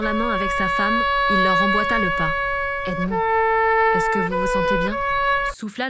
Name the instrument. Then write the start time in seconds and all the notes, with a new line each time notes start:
oboe
0.00 C#5
3.10 A4
4.30 B4
4.90 C#5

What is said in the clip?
la main avec sa femme, il leur emboîta le pas. Edmond, est-ce que vous vous sentez bien? souffla